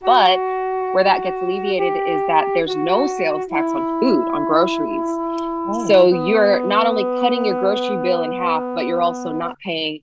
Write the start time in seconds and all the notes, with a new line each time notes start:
0.01 F#4
1.75 G4
2.63 F#4
3.47 E4
6.06 B3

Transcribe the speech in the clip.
but where that gets alleviated is that there's no sales tax on food on groceries Oh. So you're not only cutting your grocery bill in half, but you're also not paying